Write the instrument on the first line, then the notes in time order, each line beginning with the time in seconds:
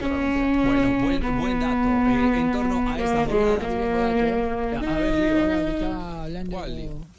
viola
0.00 C#4
1.22 B3
2.98 A#3
3.29 G#3
3.61 A#3
4.81 D#4